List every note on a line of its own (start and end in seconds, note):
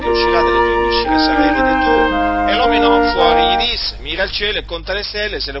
0.00 1.07 A#3
0.00 1.04 F4
0.00 1.04 D5
0.00 1.04 A#5
1.04 2.61 D#4
1.04 1.33 D#4
1.04 1.53 A#4
1.04 2.08 G5
1.33 1.55 D4
1.53 1.82 C4
1.53 2.57 C5
1.84 2.08 A#3
2.08 2.61 G#3
2.08 3.15 F5
2.61 3.13 A#3
2.61 3.14 D4
2.61 3.66 A#4
3.14 3.66 D#3
3.14 3.67 A#3
3.14 3.67 G5